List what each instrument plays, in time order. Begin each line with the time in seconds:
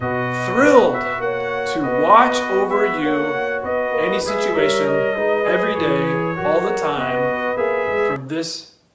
0.00 tuba B2, trombone F#4, horn B4, trumpet D#5
0.62 tuba B3
0.92 trumpet E5
1.19 tuba A#3, horn C#5, trumpet F#5
1.82 tuba B3, horn B4, trumpet D#5
2.69 trumpet E5
3.01 tuba A#3, horn C#5, trumpet F#5
3.62 tuba B3, horn B4, trumpet D#5
3.91 tuba A#3
4.25 tuba G#3, trombone G#4, trumpet E5
4.54 tuba G3, trombone A#4, horn C#5
4.86 trumpet D#5
5.15 tuba G#3, trombone D#4, horn B4
5.44 tuba F#3, trombone G#4
5.74 tuba E3, trumpet C#5
6.36 tuba F#3, trombone F#4, horn A#4
6.95 tuba B3, horn B4, trumpet D#5
7.56 tuba A#3, trombone G#4, trumpet E5
7.87 tuba G#3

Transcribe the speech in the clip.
thrilled to watch over you any situation every day, all the time, from this